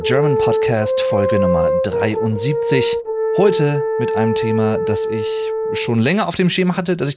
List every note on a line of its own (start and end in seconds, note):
0.00 0.76 A4
0.78 1.90 C5
1.90 2.09 A#4
2.12 2.32 A4
2.32 3.05 A#4
3.05 6.09 A4